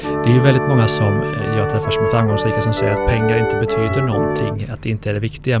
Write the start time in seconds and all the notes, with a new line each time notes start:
0.00 D3 A3 F#4 D5
1.36 F#4 A4
1.81 A3 E4 C#5
2.26 F#3 D4 D5
2.74 G3 B4 E5
2.97 F#5
3.08 G5
3.18 A3 A4 F#5
3.41 G3
3.66 A3 C#4 E5
3.84 G2 G4
4.09 D3 A3 F#4 D5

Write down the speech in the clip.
det är ju väldigt många som eh, jag träffar som är framgångsrika som säger att pengar inte betyder någonting, att det inte är det viktiga.